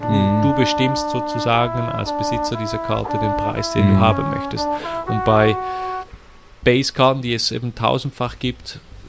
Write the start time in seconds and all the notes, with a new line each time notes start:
0.00 D4
1.55 E4
2.04 D4
2.52 E4
3.07 D4
3.55 E4
4.05 C#4
4.55 D4
4.82 E4
5.06 F#4